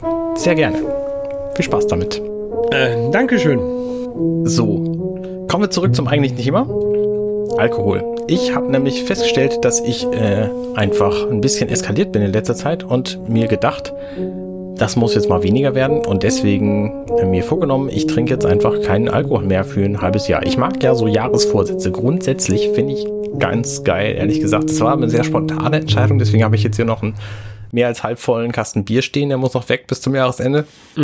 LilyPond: \new Staff \with { instrumentName = "tuba" } { \time 4/4 \tempo 4 = 72 e'8 dis'8 cis'4 gis4 ais4 | b4 e4 fis4 b,4 | gis4 ais4 b4 ais4 | b4 gis4 fis2 |
cis'4 fis4 gis4 ais8 c'8 | cis'8 ais8 fis8 dis8 gis4 cis4 | cis'8 c'8 ais8 gis8 fis4 gis4 | cis4 dis2 gis,4 | }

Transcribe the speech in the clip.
sehr gerne. Viel Spaß damit. Äh, Dankeschön. So, kommen wir zurück zum eigentlichen Thema. Alkohol. Ich habe nämlich festgestellt, dass ich äh, einfach ein bisschen eskaliert bin in letzter Zeit und mir gedacht, das muss jetzt mal weniger werden und deswegen äh, mir vorgenommen, ich trinke jetzt einfach keinen Alkohol mehr für ein halbes Jahr. Ich mag ja so Jahresvorsätze. Grundsätzlich finde ich ganz geil, ehrlich gesagt. Das war eine sehr spontane Entscheidung, deswegen habe ich jetzt hier noch einen mehr als halbvollen Kasten Bier stehen, der muss noch weg bis zum Jahresende.